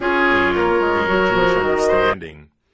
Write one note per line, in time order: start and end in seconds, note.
0.00 0.53 C#4
0.00 1.05 F4
0.00 0.54 G#4
0.00 1.64 C#5
0.55 0.80 A#3
0.55 1.88 A#4
0.80 1.06 G#3
1.05 1.34 F#3
1.05 2.13 F#4
1.34 1.60 F3
1.60 2.14 D#3
1.60 2.14 D#5
1.88 2.14 C5